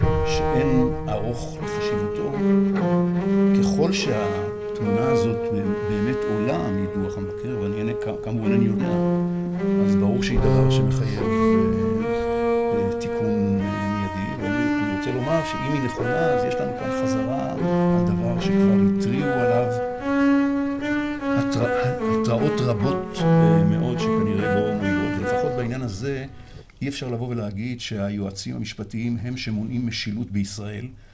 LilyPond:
\new Staff \with { instrumentName = "double bass" } { \time 4/4 \tempo 4 = 75 dis2 gis4 g8 f8 | g4 gis4 ais4 gis4~ | gis2~ gis8 g8 f4 | g4 c4 a4 ais4~ |
ais4 dis'4 d'4 dis'4 | b4 c'4 f4 g4 | b4 cis'4 d'8 cis'8 b8 a8 | gis8 fis8 e4 a8 b8 d'8 b8 | }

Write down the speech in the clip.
שאין ארוך לחשיבותו, ככל שהתמונה הזאת באמת עולה מדוח המבקר, ואני כאמור אינני יודע, אז ברור שהיא דבר שמחייב אה, אה, תיקון אה, מיידי, ואני רוצה לומר שאם היא נכונה, אז יש לנו כאן חזרה על דבר שכבר התריעו עליו התרא, התראות רבות אה, מאוד שכנראה לא מועילות, ולפחות בעניין הזה אי אפשר לבוא ולהגיד שהיועצים המשפטיים הם שמונעים משילות בישראל,